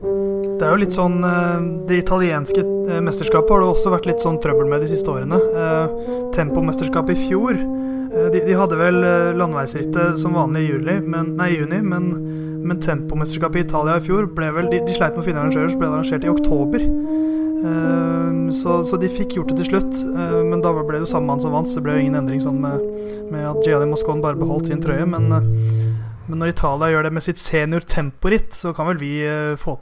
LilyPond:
\new Staff \with { instrumentName = "tuba" } { \time 4/4 \tempo 4 = 74 g4 fis2 g4 | a4 ais8 a8 g8 a8 ais8 b8 | c'2 a4 ais4 | dis1~ |
dis2 ais4 c'4 | d'4 dis'4 c'4 b4 | c'4 a4 b4 c'4 | gis4 a4 e4 a,4 | }